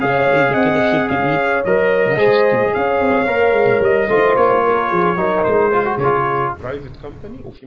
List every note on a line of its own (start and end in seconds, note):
0.00 0.54 C#4
0.00 1.64 G#4
0.00 0.51 C#5
0.00 0.53 F5
0.51 1.09 C4
0.51 1.05 D#5
0.51 1.08 F#5
1.08 1.64 C#4
1.08 2.17 C#5
1.08 1.63 F5
1.64 2.15 F#3
1.64 2.17 A#4
1.64 2.73 D#5
2.15 2.70 G#3
2.15 3.26 G#4
2.15 2.71 C5
2.72 3.00 C#4
2.72 4.09 C#5
2.72 3.82 F5
3.00 3.27 C4
3.26 3.52 A#3
3.26 4.08 A#4
3.52 3.79 G#3
3.80 4.07 G3
3.80 4.36 D#5
4.07 4.34 A3
4.07 5.16 F4
4.07 4.63 C5
4.36 4.91 A#3
4.36 5.43 C#5
4.63 4.89 A#4
4.89 5.16 F3
4.89 5.17 G#4
5.16 5.43 F#3
5.16 5.71 D#4
5.16 5.71 A#4
5.43 5.97 G#3
5.43 5.98 C5
5.71 5.85 F4
5.71 6.52 G#4
5.85 5.98 F#4
5.97 6.51 C#3
5.97 6.53 C#5
6.03 6.57 F4